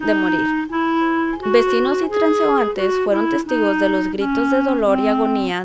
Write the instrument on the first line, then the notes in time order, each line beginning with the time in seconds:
clarinet
0.00 D#4
0.69 E4
1.39 F#4
2.08 G#4
2.75 F#4
3.09 E4
3.45 D#4
4.17 C#4
4.83 C4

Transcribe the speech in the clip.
de morir. Vecinos y transeúntes fueron testigos de los gritos de dolor y agonía